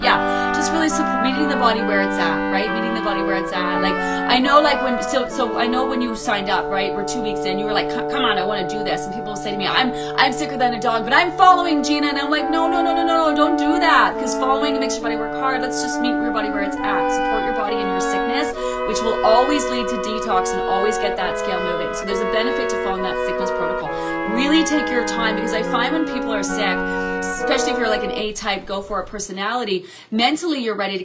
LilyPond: <<
  \new Staff \with { instrumentName = "flute" } { \time 4/4 \tempo 4 = 68 g'4. a'8 b'4 cis''4 | d''8 fis''8 e''4 cis''4 fis''4~ | fis''1~ | fis''2 g''4 fis''4 |
e''4 fis''2 g''4 | fis''4 dis''2 fis''4 | e''2 dis''4 cis''4 | b'2 ais'4 b'4 | }
  \new Staff \with { instrumentName = "oboe" } { \time 4/4 d'4 e'8 fis'8 g'2 | a'4 b'4 a'2~ | a'1~ | a'1~ |
a'2. b'4 | cis''4 b'2 cis''4 | b'4 cis''4 b'8 ais'8 gis'4~ | gis'2 fis'2 | }
  \new Staff \with { instrumentName = "clarinet" } { \time 4/4 b4 c'4 d'4 e'4 | d'8 cis'8 b4 e'4 d'4~ | d'1~ | d'2 e'4 d'4 |
cis'4 d'2. | cis'4 fis'2. | gis'4 fis'2 e'4 | dis'4 cis'2 b4 | }
  \new Staff \with { instrumentName = "bassoon" } { \time 4/4 g,4 g2 fis8 e8 | fis4 gis4 a4 d4~ | d1~ | d4 d'4 cis'4 d'4 |
a4 d4 d'8 cis'8 b4 | ais4 b2 ais4 | gis4 ais4 b4 e8 fis8 | gis8 fis8 f8 cis8 fis4 dis4 | }
>>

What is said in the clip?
Yeah, just really support, meeting the body where it's at, right? Meeting the body where it's at. Like I know, like when so so I know when you signed up, right? We're two weeks in. You were like, come on, I want to do this, and people say to me, I'm I'm sicker than a dog, but I'm following Gina, and I'm like, no, no, no, no, no, no, don't do that because following makes your body work hard. Let's just meet your body where it's at. Support your body in your sickness, which will always lead to detox and always get that scale moving. So there's a benefit to following that sickness protocol. Really take your time because I find when people are sick, especially if you're like an A type, go for a personality, mentally you're ready to